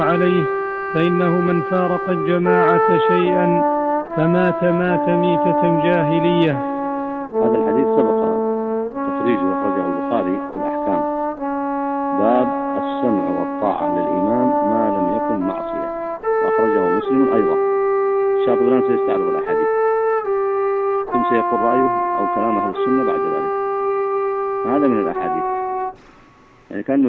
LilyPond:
\new Staff \with { instrumentName = "trombone" } { \time 4/4 \tempo 4 = 74 g'2. a'4 | d'4 e'4 d'2 | cis'4 a2 cis'4~ | cis'4 d'4 cis'2~ |
cis'4 d'2 e'4 | a'4 g'2. | a'4 g'4 f'2 | g'2. fis'4 | }